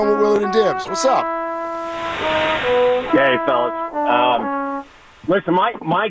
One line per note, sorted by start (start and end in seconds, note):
0.00 0.42 C#4
0.42 0.86 F#4
0.87 2.19 E4
2.21 2.61 D#4
2.61 3.05 B3
3.07 3.92 E4
3.92 4.36 D4
4.41 4.85 C#4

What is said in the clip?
on with Willard and Dibs. What's up? Hey, fellas. Um, listen, my, my